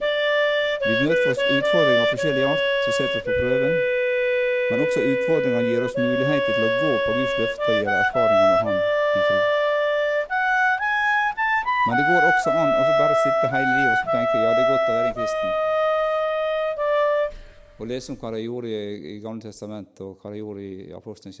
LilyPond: \new Staff \with { instrumentName = "clarinet" } { \time 4/4 \tempo 4 = 111 d''4. cis''8 b'8 cis''8 d''4 | cis''2 b'2~ | b'2. cis''4~ | cis''2 d''8 fis''8 e''4 |
d''2. fis''4 | gis''4 a''8 b''8 fis''4 e''4~ | e''4 fis''4 e''2 | dis''2. d''4 | }